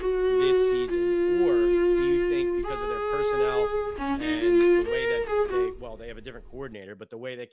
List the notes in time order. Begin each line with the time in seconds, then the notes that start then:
0.00 F#4
0.88 F4
2.63 G#4
3.98 C#4
4.20 D#4
4.41 F4
4.85 A#4
5.27 G#4
5.50 F#4